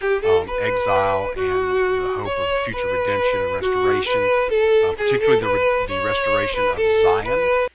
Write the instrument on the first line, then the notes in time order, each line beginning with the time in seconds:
violin
0.01 G4
0.22 A4
0.47 B4
1.35 F#4
2.24 C#5
2.72 B4
3.61 F#4
4.05 B4
4.49 A4
4.97 G#4
5.20 A4
5.42 B4
5.87 C#5
6.53 B4
6.76 A4
7.24 B4